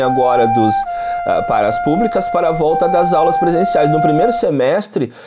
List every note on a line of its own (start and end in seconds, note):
0.00 0.84 G5
0.84 2.63 F5
2.65 3.51 G5
3.51 4.41 F5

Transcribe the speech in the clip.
agora dos uh, para as públicas, para a volta das aulas presenciais. No primeiro semestre,